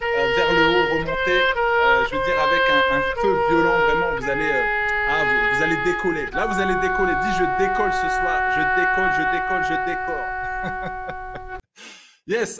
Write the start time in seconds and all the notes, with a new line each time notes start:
0.00 A#4
1.06 C5
1.55 A#4
2.11 C5
3.16 A#4
4.21 G#4
6.32 F#4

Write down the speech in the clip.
euh, vers le haut, remonté euh, je veux dire, avec un, feu violent, vraiment, vous allez, euh, ah, vous, allez décoller. Là, vous allez décoller. Dis, je décolle ce soir. Je décolle, je décolle, je décolle. yes.